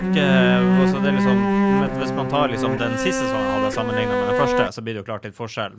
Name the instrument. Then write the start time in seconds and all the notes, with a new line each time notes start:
cello
0.00 F#3
0.94 G3
1.86 C3
2.78 C4
3.75 B3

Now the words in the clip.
ikke altså det er liksom, Hvis man tar liksom den siste sesongen hadde sammenligna med den første, så blir det jo klart litt forskjell.